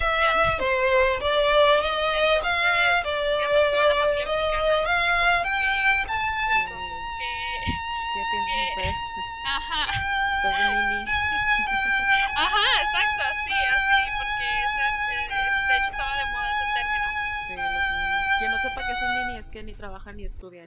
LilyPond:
\new Staff \with { instrumentName = "violin" } { \time 4/4 \tempo 4 = 99 e''4 c''4 d''4 dis''4 | f''4 d''2 dis''4 | f''4 g''4 a''4 ais''4~ | ais''1~ |
ais''16 g''2 gis''4 g''8.~ | g''16 gis''2 g''4 gis''8.~ | gis''4~ gis''16 g''4 gis''4.~ gis''16~ | gis''4 g''2 fis''4 | }